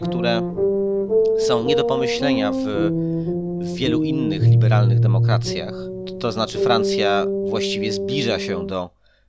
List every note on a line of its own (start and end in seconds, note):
0.00 0.55 F3
0.56 1.08 G3
1.08 1.63 A3
1.65 2.19 A#3
2.19 2.74 C4
2.75 3.25 E3
3.25 3.80 F3
3.82 4.37 D#3
4.39 5.44 A#2
5.44 6.53 F#3
6.55 8.71 G3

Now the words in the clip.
które są nie do pomyślenia w, w wielu innych liberalnych demokracjach. To znaczy Francja właściwie zbliża się do